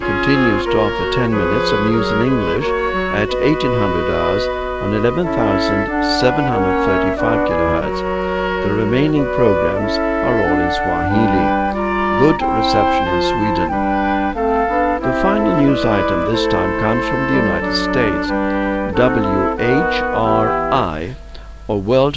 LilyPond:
<<
  \new Staff \with { instrumentName = "flute" } { \time 4/4 \tempo 4 = 92 cis''1~ | cis''4 dis''2. | e''4 fis''4. e''8 d''4 | cis''2 d''4 e''4 |
fis''4 g''4 ais''4 g''4 | a''4 g''4 f''4 e''4 | d''4 c''2 d''4 | b'4 a'4 b'4 g'4 | }
  \new Staff \with { instrumentName = "oboe" } { \time 4/4 gis'4 ais'4 b'4 ais'8 b'8 | cis''4 b'2. | a'4. b'8 cis''4 fis'8 gis'8 | ais'2 b'4 a'4~ |
a'4 b'4 d''4 c''4~ | c''4 b'4 a'4 g'8 a'8 | b'4 a'2. | g'4 fis'8 e'8 fis'4 e'4 | }
  \new Staff \with { instrumentName = "clarinet" } { \time 4/4 f'4. fis'8 gis'2 | fis'1 | e'4 d'4 cis'4 d'8 e'8 | fis'2. e'4 |
d'2 f'4 e'4 | f'8 e'8 d'4 c'8 d'8 e'4~ | e'2. d'4~ | d'4 dis'8 e'8 b2 | }
  \new Staff \with { instrumentName = "bassoon" } { \time 4/4 cis'8 c'8 ais4 f4 fis8 gis8 | ais8 fis8 b2. | cis'4 d'4 ais4 b4 | fis2 b4 cis'4 |
d'4 g2 c'4 | f4 g4 a8 b8 c'4 | gis4 a4. g8 fis4 | g4 c'4 dis4 e4 | }
>>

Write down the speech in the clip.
continues to offer 10 minutes of news in English at 1800 hours on 11,735 kHz. The remaining programs are all in Swahili. Good reception in Sweden. The final news item this time comes from the United States. WHRI, or World